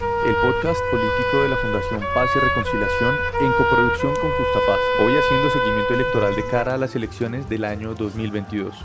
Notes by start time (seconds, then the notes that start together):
0.00 A#4
0.64 B4
2.00 C#5
2.65 B4
3.32 A#4
3.98 B4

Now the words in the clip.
el podcast político de la Fundación Paz y Reconciliación en coproducción con Justa Paz, hoy haciendo seguimiento electoral de cara a las elecciones del año 2022.